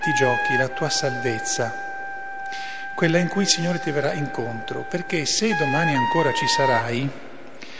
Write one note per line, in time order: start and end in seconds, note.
0.00 0.65 G#5
0.65 5.49 G5
5.49 5.94 G#5
5.94 6.82 A#5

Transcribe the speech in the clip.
ti giochi la tua salvezza, quella in cui il Signore ti verrà incontro, perché se domani ancora ci sarai,